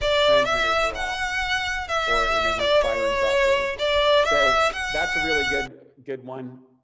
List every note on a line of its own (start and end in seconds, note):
0.01 0.44 D5
0.44 0.92 E5
0.94 1.88 F#5
1.88 2.59 E5
2.59 2.82 D5
2.82 3.76 C#5
3.78 4.24 D5
4.24 4.71 E5
4.72 5.67 F#5